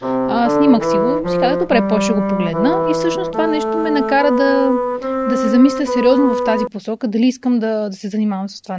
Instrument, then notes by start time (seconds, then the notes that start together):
bassoon
0.01 C3
0.43 D3
0.78 E3
1.23 F3
1.70 G3
2.51 E3
3.32 A3
4.16 B3
5.00 C4
5.84 B3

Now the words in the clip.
А, снимах си го и си казах, добре, по ще го погледна. И всъщност това нещо ме накара да, да се замисля сериозно в тази посока, дали искам да, да се занимавам с това